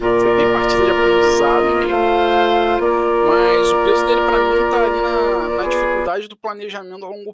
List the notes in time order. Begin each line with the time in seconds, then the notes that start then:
0.00 A#2 F4 A#4 D5
0.96 A#3
1.38 D#5
1.87 A3 C5 F5
2.79 A#3 A#4 D5
5.62 B3 G#4